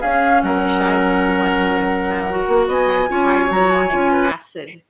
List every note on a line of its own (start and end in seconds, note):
0.00 2.27 C#4
0.00 0.42 C#4
0.00 0.41 G#4
0.00 0.41 F5
0.41 2.47 F#3
0.41 2.68 A#4
0.41 2.67 F#5
2.29 3.07 F#4
2.47 2.67 A#3
2.67 3.08 B3
2.67 3.09 D#5
2.67 3.51 G#5
3.07 3.50 C#4
3.07 3.48 F4
3.07 4.12 C#5
3.48 3.91 F#3
3.48 3.89 F#4
3.48 3.70 A#5
3.70 4.31 G#5
3.89 4.32 C#4
3.89 4.30 F4
4.12 4.32 B4